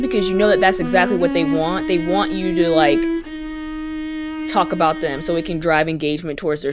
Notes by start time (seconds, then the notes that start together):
0.00 F#4
0.80 B3
1.19 C#4
1.60 D#4
2.40 E4
3.25 D#4